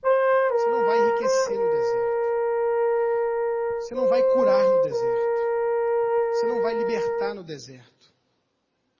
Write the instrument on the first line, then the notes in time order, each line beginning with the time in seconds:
horn
0.03 C5
0.50 A#4
1.22 C5
1.47 A#4
3.93 C5
4.90 A#4